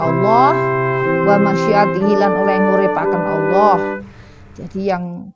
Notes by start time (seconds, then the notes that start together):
0.00 C3 E4 G4 C5
1.02 E3 C4
1.99 F#3 D4 A4 D5
2.99 G3 G4 B4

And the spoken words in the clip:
Allah. Wa masyiatihi lan oleh nguripaken Allah jadi yang